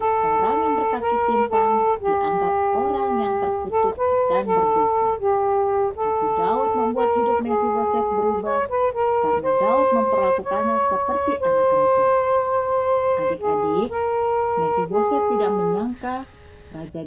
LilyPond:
\new Staff \with { instrumentName = "saxophone" } { \time 4/4 \tempo 4 = 121 a'2 ais'4 a'4 | g'2.~ g'8 a'8 | b'4 a'4. g'4. | a'2 ais'4 gis'4~ |
gis'4 cis''8 b'8 ais'4 c''4~ | c''4 cis''2 c''4~ | c''2. gis'4 | ais'2 gis'2 | }